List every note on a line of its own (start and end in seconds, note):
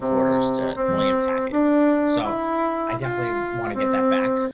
0.00 0.73 C3
0.75 1.50 C4
1.51 2.24 D4
2.24 2.99 E4
3.01 3.74 F4
3.74 4.49 C4